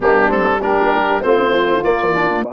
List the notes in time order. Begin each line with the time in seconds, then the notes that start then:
0.00 G3 A#3 D4 G4
0.28 C4 A4
0.61 D4 G4 A#4
1.22 A3 C4 F4 C5
1.83 A#3 D5
2.14 D4